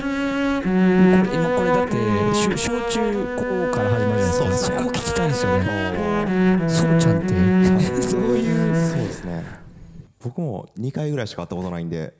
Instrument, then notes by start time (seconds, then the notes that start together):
cello
0.00 C#4
0.64 F#3
1.25 B3
1.88 G#3
2.53 A#3
3.13 B3
5.00 A#3
5.30 B3
5.62 D#4
5.95 G#3
6.27 F#3
6.58 E3
7.22 F#3
7.84 B2
8.44 E3